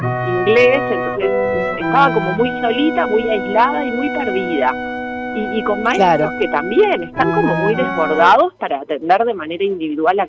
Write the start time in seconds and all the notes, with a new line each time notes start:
0.00 B2 F#4 B4 D#5
0.60 B3
1.18 G3 B3 E5
1.53 F#3
1.78 E3 E4 G5
2.38 B3 D#4 F#5
7.13 E3 E4 G#5
7.44 D#4
7.73 F#3 C#4 F#5
8.07 A#4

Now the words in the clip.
inglés, entonces estaba como muy solita, muy aislada y muy perdida. Y, con maestros que también están como muy desbordados para atender de manera individual a